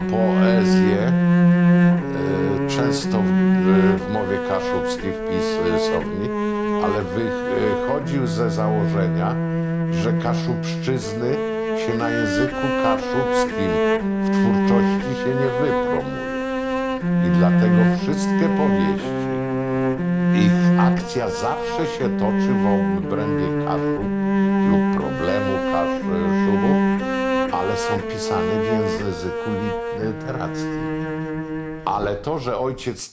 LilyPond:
\new Staff \with { instrumentName = "cello" } { \time 4/4 \tempo 4 = 60 fis4 f4 cis4 fis4 | b4 a4 gis4 b4 | e2. a4 | d'8 c'8 b8 a8 g4 b4 |
c'4 f4 g4 c4 | f4 ais4 g4 d4 | g4 c'4 g4 c'8 ais8 | a4 ais4 dis2 | }